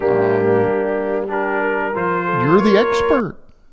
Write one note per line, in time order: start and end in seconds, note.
0.00 1.94 G3
0.00 1.28 A#3
0.00 1.28 D4
0.00 1.26 G4
1.28 1.92 D4
1.28 1.60 G4
1.28 1.95 A#4
1.60 2.25 A#4
1.94 2.57 F3
1.94 3.20 F4
1.94 2.58 C5
2.25 2.57 A4
2.57 3.20 A#3
2.57 3.20 A#4
2.57 3.20 C#5